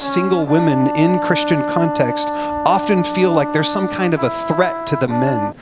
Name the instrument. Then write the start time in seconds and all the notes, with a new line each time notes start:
trombone
0.00 C#4
0.47 D4
4.15 E4
5.09 D4